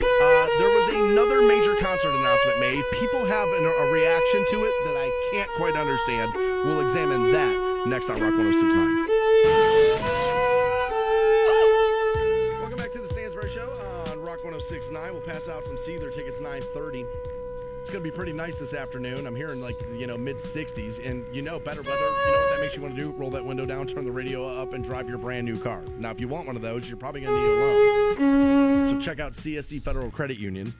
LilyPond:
\new Staff \with { instrumentName = "violin" } { \time 4/4 \tempo 4 = 66 b'8 ais'8 gis'4 cis''4 b'4~ | b'2 ais'4 fis'4~ | fis'4 e'4 a'4 b'4 | a'2 b'2~ |
b'1~ | b'1 | cis''4 fis'2.~ | fis'2 gis'4 cis'4 | }